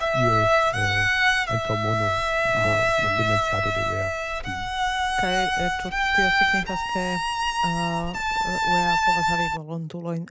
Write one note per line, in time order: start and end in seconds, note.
0.00 0.73 E5
0.73 1.46 F#5
1.46 4.42 E5
4.43 5.90 F#5
5.90 6.64 G5
6.66 8.13 A#5
8.13 9.57 A5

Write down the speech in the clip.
iel eh, anca mono pro, po mm -hmm. de UEA. Mm -hmm. Kai eh, ĉu tio signifas che uh, eh, UEA povas havi volontuloin